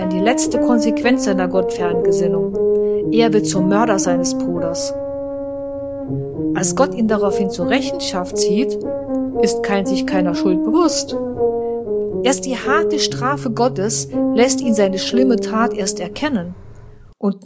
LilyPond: \new Staff \with { instrumentName = "tuba" } { \time 4/4 \tempo 4 = 119 dis'4 d'4 c'4 ais8 gis16 ais16 | g4 gis4 dis4 dis'4 | c'4 cis'2. | cis8 dis8 f8 fis8 gis8 ais8 c'8 cis'8~ |
cis'8 gis4 cis'8 c'8 ais4 c'8 | d'8 dis'4 cis'8 b8 ais4 gis8 | fis4 gis4 cis2 | c'4 cis'4 g4 gis4 | }